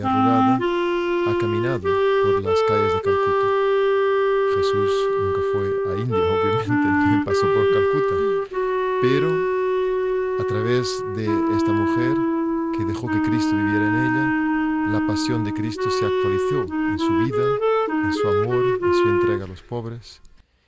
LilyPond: \new Staff \with { instrumentName = "clarinet" } { \time 4/4 \tempo 4 = 99 c'4 f'2 g'4 | a'4 g'2.~ | g'2 a'4 d'4 | g'2 fis'2~ |
fis'2~ fis'8 e'4.~ | e'4. dis'2~ dis'8~ | dis'2 fis'4. dis'8 | e'8 gis'8 a'8 dis'8 gis'8 fis'8 f'4 | }